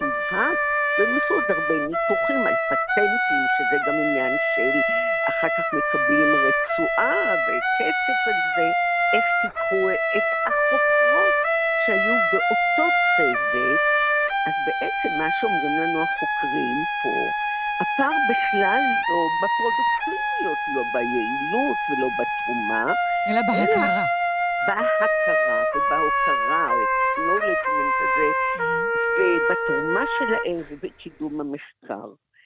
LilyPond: \new Staff \with { instrumentName = "trumpet" } { \time 4/4 \tempo 4 = 63 d''2 e''4 fis''4 | e''2 d''4 e''4 | fis''4 f''4 e''4 d''4 | e''4 f''4 d''4 g''4~ |
g''4 gis''2 g''4 | ais''4 gis''2. | f''2 dis''4 cis''4 | c''8 cis''16 dis''16 c''4 ais'2 | }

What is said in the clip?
מובהק, והם עשו עוד הרבה ניתוחים על פטנטים, שזה גם עניין של אחר כך מקבלים רצועה וכסף על זה, איך טיפחו את החוקרות שהיו באותו צוות, אז בעצם מה שאומרים לנו החוקרים פה, הפער בכלל לא בפרודוקטיביות, לא ביעילות ולא בתרומה. אלא בהכרה. בהכרה ובהוקרה, או acknowledgement הזה, Mm-hmm. ובתרומה שלהם ובקידום המחקר.